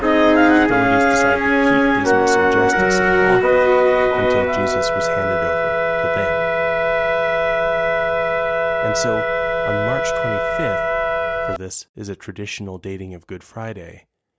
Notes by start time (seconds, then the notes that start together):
0.00 C4 D#4 G#4 D#5
0.35 F5
0.49 F#5
0.69 C#4 F5
1.38 G#5
2.03 A#3 F#4 F#5
2.72 F#3 F#4 A#4
3.40 B3 B4 D#5
4.11 B2
4.46 E5
4.78 E3 G#4